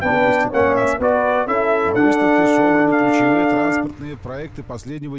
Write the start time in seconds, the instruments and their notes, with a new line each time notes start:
0.00 tuba B3, trombone D4, horn B4, trumpet G5
0.48 tuba A#3, trombone C#4, horn C#5, trumpet F#5
0.76 trumpet E5
0.99 tuba B3, trombone F#4, horn B4, trumpet D5
1.47 tuba C#4, trombone E4, horn A4, trumpet E5
1.94 tuba D4, trombone D4, trumpet F#5
2.91 trumpet F5